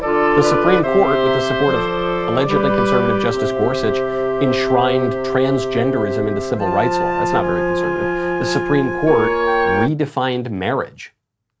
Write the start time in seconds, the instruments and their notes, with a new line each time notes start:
0.00 bassoon D3, clarinet F4, oboe A4, flute D5
0.42 oboe B4
0.82 bassoon C3, clarinet G4, oboe C5, flute E5
1.66 bassoon F3, clarinet A4, flute D5
2.47 bassoon G3, clarinet G4, oboe B4
3.30 bassoon C3, oboe C5, flute E5
6.56 bassoon F3, flute A5
6.62 clarinet F4
7.41 flute G#5
9.05 bassoon A#3, oboe C#5
9.46 flute G5